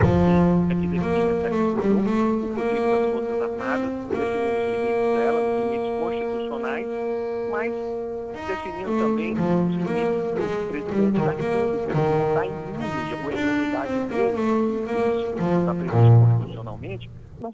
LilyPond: \new Staff \with { instrumentName = "double bass" } { \time 4/4 \tempo 4 = 117 f2 ais4 a8 g8 | a4 ais2 c'4 | ais1~ | ais1~ |
ais16 dis'4 a4 f4 ais8.~ | ais16 gis4 g8 dis8 ais4 dis8.~ | dis4 dis'4 d'4 c'8 ais8 | a4 ais4 f4 ais,4 | }